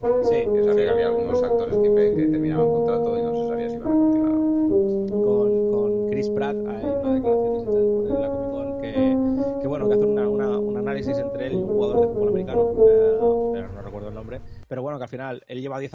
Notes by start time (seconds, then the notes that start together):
0.03 B3
0.23 A#3
0.44 G#3
0.85 A#3
1.29 B3
1.48 A#3
1.70 G#3
2.12 D#3
2.54 A#3
3.85 D#4
4.69 G3
5.10 G#3
6.82 C#4
7.03 C4
7.23 A#3
7.65 G#3
8.09 C#4
8.94 C4
9.37 C#4
9.79 G#3
11.05 C#4
11.51 F#3
11.67 G#3
11.93 A#3
12.14 G#3
12.30 F#3
12.52 A#3
12.77 A3
13.19 A#3